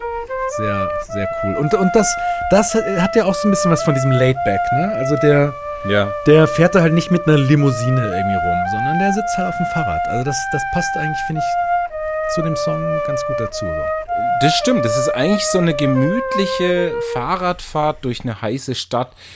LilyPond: \new Staff \with { instrumentName = "flute" } { \time 4/4 \tempo 4 = 111 ais'8 c''8 d''4 e''4 f''4~ | f''4 e''4 d''4 e''4 | f''4 e''4 d''2~ | d''2 dis''4 f''4 |
g''4 f''2 g''4~ | g''4 f''4 dis''4 d''4~ | d''4 dis''4 f''4 d''4 | dis''4 d''8 c''4. ais'4 | }